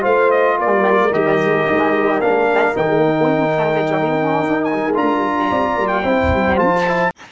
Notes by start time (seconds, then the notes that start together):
0.00 A3 F4 C5 F5
0.31 D#5
0.58 A#3 A#4 D5
1.10 D#3 G4 D#5
1.66 D#4
2.19 A#3 D4 F5
2.74 D#3 D#4 G5
4.39 D#4
4.64 G#5
4.94 D4 F4 A#5
5.49 C4 D5
5.75 A#3
5.87 G5
6.03 C4 E4 C5
6.55 F3 F4 A5
6.87 E4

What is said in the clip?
Und man sieht über Zoom immer nur, weißt du, oben, unten tragen wir Jogginghose und oben sind wir irgendwie im Hemd.